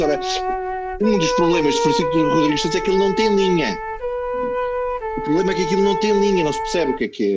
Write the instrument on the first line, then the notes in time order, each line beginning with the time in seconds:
flute
0.00 F#4
1.02 B4
1.50 A#4
2.00 B4
2.49 A4
3.99 B4
5.00 A4